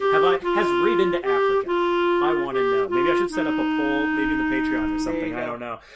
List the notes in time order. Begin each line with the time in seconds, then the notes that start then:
0.00 G4
0.42 F4
1.22 G4
1.65 F4
2.50 G4
2.88 F4
3.29 D#4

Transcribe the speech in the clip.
Have I has Ray been to Africa? I want to know. Maybe I should set up a poll, maybe in the Patreon or something. I don't know.